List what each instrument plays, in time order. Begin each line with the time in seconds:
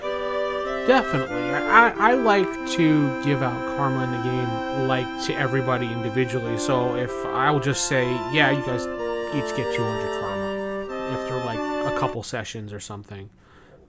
0.00 bassoon B3, clarinet G4 D5, violin D5
0.62 bassoon C4, violin E5
1.00 clarinet C5
1.26 bassoon D4, clarinet F4 B4, violin F5
1.63 clarinet A4
1.92 clarinet E4 G4, bassoon E4, violin G5
2.54 bassoon C4, clarinet C5
6.40 bassoon D4, clarinet F4
7.04 bassoon E4, clarinet G4
7.67 bassoon F4, clarinet F4, violin A5
8.01 bassoon E4
8.32 bassoon D4, clarinet D5
8.65 bassoon C4
8.97 bassoon A#3, violin A#5
9.28 bassoon A3
9.60 bassoon A#3, clarinet G4
9.91 bassoon A3
10.24 bassoon G3
10.86 bassoon C4, clarinet D#5, violin A5
11.51 bassoon D4, clarinet F#4 D5